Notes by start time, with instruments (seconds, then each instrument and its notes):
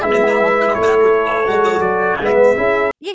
0.00 tuba G#3, trombone E4, horn B4, trumpet E5
0.74 tuba A3, horn A4, trumpet C#5
1.46 tuba G#3, trombone F#4
1.79 tuba F#3, trumpet D5
2.20 tuba G#3, trombone B3, horn B4, trumpet E5
2.56 tuba C#4, trombone E4, horn G#4